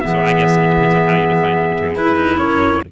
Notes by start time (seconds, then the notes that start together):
0.00 E3 B3 G#4 E5
1.95 E4 B4
2.16 D#4
2.37 C#4 A#4 C#5